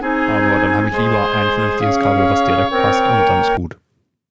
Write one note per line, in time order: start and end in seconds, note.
0.00 0.90 C4
0.00 0.90 D#4
0.00 0.90 G#4
0.00 1.80 G#5
0.90 1.79 G#3
0.90 2.69 G#4
0.90 1.82 C5
1.79 2.69 C#4
1.79 3.57 C#5
1.79 2.69 F5
2.70 3.14 C4
2.70 3.57 A#4
2.70 3.57 G5
3.14 3.57 A#3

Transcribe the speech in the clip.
aber dann habe ich lieber ein vernünftiges Kabel, was direkt passt und dann ist gut.